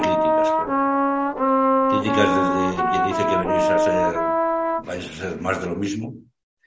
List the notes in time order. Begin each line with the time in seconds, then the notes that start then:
0.00 D#4
0.66 C#4
1.38 C4
2.04 C#4
2.77 F#4
3.10 E4
3.46 D#4
4.13 E4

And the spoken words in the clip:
críticas, claro. Críticas desde quien dice que venís a ser, vais a ser más de lo mismo,